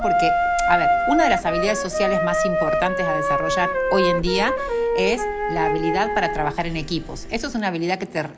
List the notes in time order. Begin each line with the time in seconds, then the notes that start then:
0.00 F5
1.43 D#5
1.64 C#5
1.90 D#5
2.83 C#5
3.74 C5
4.25 A#4
4.45 C5
4.56 C#5
4.68 A#4
5.16 G#4